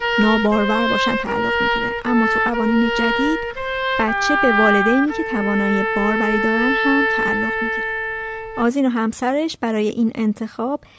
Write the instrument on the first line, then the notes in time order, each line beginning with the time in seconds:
oboe
0.00 A#4
0.51 C5
1.26 A#4
2.05 A4
2.52 A#4
3.55 C5
4.06 G4
5.08 A4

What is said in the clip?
نابارور باشن تعلق می‌گیره. اما تو قوانین جدید بچه به والدینی که توانایی باربری دارن هم تعلق می‌گیره. آزین و همسرش برای این انتخاب